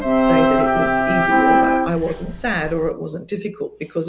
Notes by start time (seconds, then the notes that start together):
0.00 C3 C4 C5 E5
0.64 G4
1.26 C4 E4 G5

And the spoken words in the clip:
say that it was easy or I, I wasn't sad or it wasn't difficult because